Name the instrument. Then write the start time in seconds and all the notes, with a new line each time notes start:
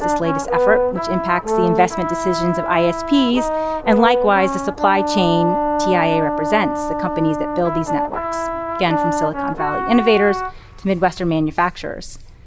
trombone
0.00 D4
0.23 C#4
0.47 B3
0.94 E4
1.43 A3
1.89 E4
3.35 D#4
3.83 B3
4.31 C#4
4.77 D4
7.64 E4
7.86 D4
8.15 E4
8.87 D4
9.32 C#4
9.58 F#4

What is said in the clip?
this latest effort, which impacts the investment decisions of ISPs and likewise the supply chain TIA represents, the companies that build these networks, again, from Silicon Valley innovators to Midwestern manufacturers.